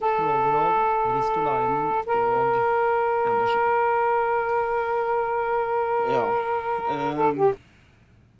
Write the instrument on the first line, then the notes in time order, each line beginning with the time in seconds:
saxophone
0.01 A4
2.06 A#4
7.14 A4
7.33 G4